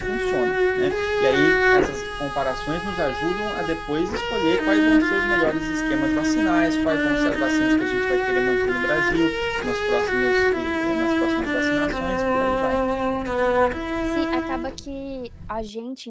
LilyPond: \new Staff \with { instrumentName = "cello" } { \time 4/4 \tempo 4 = 131 fis'2 gis'4 fis'4 | gis'1~ | gis'4 ais'4 dis'4 f'4 | dis'2. d'4 |
dis'4 fis'2 f'4 | ais'4 gis'4 fis'4 e'4~ | e'4 d'4 c'2~ | c'4 b4 e'2 | }